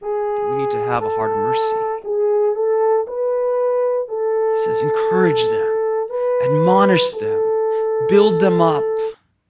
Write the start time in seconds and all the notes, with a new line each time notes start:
0.01 G#4
0.99 A4
2.04 G#4
2.55 A4
3.07 B4
4.08 A4
6.09 B4
7.12 A4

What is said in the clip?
that we need to have a heart of mercy. He says, Encourage them admonish them, build them up,